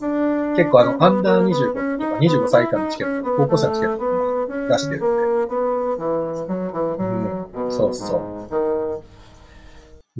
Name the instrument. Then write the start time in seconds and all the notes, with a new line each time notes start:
bassoon
0.00 D4
0.78 C#4
0.98 B3
1.25 A#3
1.49 B3
1.73 C#4
1.98 D#4
2.26 B3
2.50 E4
2.73 D#4
3.00 C#4
3.22 B3
3.48 A3
3.98 B3
4.47 C#4
5.00 A#3
5.48 B3
5.97 E3
6.47 F#3
6.72 E3
6.97 F#3
7.52 B2
7.98 G#2
8.50 D#3